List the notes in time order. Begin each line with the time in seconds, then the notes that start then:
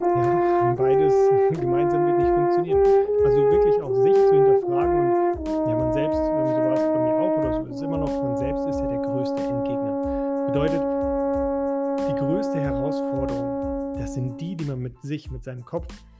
0.00 F4
0.77 G4
1.56 F4
2.67 G4
3.04 G#4
3.85 G4
4.62 F4
5.35 D#4
7.68 C#4